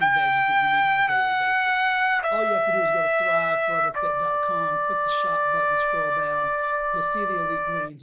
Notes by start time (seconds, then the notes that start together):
0.00 G5
1.08 F#5
2.23 E5
3.94 D5